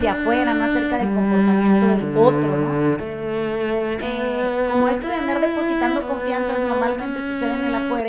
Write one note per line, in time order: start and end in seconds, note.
0.00 0.98 D4
1.00 2.00 G3
2.00 2.99 D3
2.99 3.99 A3
4.00 5.00 B3
5.02 6.00 E4
6.00 6.99 B3
6.99 7.99 C#4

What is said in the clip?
de afuera, no acerca del comportamiento del otro, ¿no? Eh, como esto de andar depositando confianzas normalmente sucede en el afuera